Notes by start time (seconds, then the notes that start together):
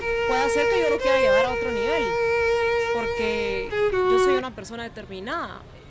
0.00 A#4
0.99 C5
1.46 A#4
3.70 G#4
3.92 F#4